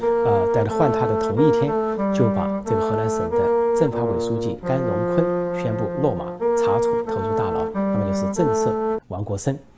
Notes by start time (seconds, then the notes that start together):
0.00 A#3
0.68 A3
1.35 A#3
1.66 A3
1.96 G3
2.64 A3
3.30 A#3
3.90 A#2
4.62 F3
6.39 A#3
7.05 A3
7.73 G3
8.35 A3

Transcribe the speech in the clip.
呃，在换他的同一天，就把这个河南省的政法委书记甘荣坤宣布落马。查处投入大牢，那么就是震慑王国生。